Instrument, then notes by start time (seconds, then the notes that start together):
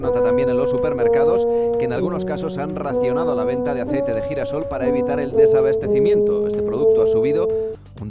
tuba
0.02 B3
0.98 A#3
1.96 F#3
2.89 B3
3.87 C#4
4.81 B3
5.33 A3
5.82 G#3
6.77 A3